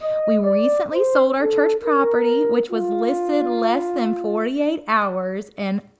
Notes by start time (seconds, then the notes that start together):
0.00 D#5
0.43 D5
0.92 C5
1.40 A4
1.81 A#4
2.69 F4